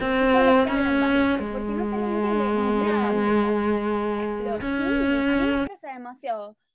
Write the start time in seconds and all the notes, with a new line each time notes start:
0.00 C4
0.67 C#4
1.39 G#3
4.61 C#4